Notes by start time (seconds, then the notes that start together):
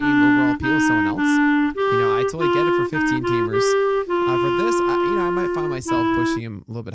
0.00 D4
0.60 D#4
1.15 D4
1.74 G4
2.38 F4
2.90 D#4
3.20 F4
3.50 G4
4.06 F4
5.85 E4